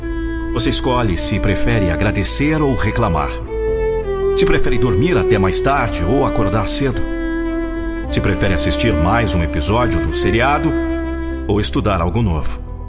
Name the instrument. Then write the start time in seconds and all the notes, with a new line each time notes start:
viola
0.00 E4
1.15 D4
2.27 B4
3.47 A4
4.03 G4
4.61 F#4
5.75 D4
6.92 E4
8.07 D4
9.79 E4
10.09 F4
10.39 E4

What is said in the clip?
Você escolhe se prefere agradecer ou reclamar. Se prefere dormir até mais tarde ou acordar cedo. Se prefere assistir mais um episódio do seriado ou estudar algo novo.